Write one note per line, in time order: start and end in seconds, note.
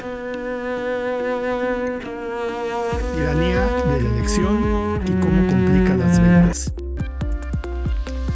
0.00 2.00 B3
2.02 3.00 A#3
3.00 4.00 B3
4.01 5.00 G#3
5.00 5.98 F#3
5.98 6.48 F3